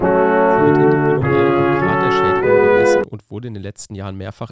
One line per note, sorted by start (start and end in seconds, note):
0.00 0.58 F#3
0.00 1.21 A3
0.00 0.59 C#4
0.00 1.21 F#4
0.58 1.19 D3
0.58 1.22 F#4
1.21 1.79 C#3
1.21 2.43 C#4
1.21 1.82 F4
1.21 1.81 G#4
1.79 2.40 F#3
1.79 2.73 F#4
1.79 2.41 A4
2.42 3.02 G#3
2.42 3.03 B3
2.42 3.02 B4
2.74 3.04 F4